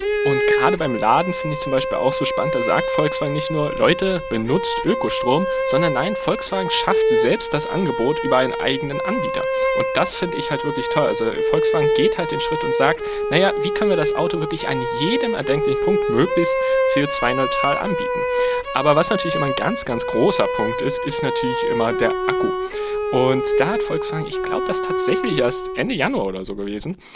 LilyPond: \new Staff \with { instrumentName = "violin" } { \time 4/4 \tempo 4 = 74 gis'4 c''2.~ | c''4. ais'8 c''2 | ais'8 a'8 ais'2 c''4~ | c''8 ais'4. a'4 ais'4 |
gis'2 ais'4 gis'4 | c''4 cis''4 b'4 cis''4~ | cis''8 b'4. ais'4 fis'4 | gis'2 fis'2 | }